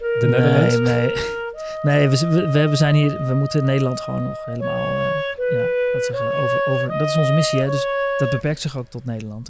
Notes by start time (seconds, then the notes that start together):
0.00 A#4
1.53 D#5
4.59 C#5
5.37 B4
6.13 C#5
6.88 D#5
7.65 C#5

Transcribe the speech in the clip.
Netherlands. Nee, nee. nee we, we, we hebben- zijn hier, we moeten Nederland gewoon nog helemaal, ja, wat zeggen, over, over. Dat is onze missie, hè? Dus dat beperkt zich ook tot Nederland.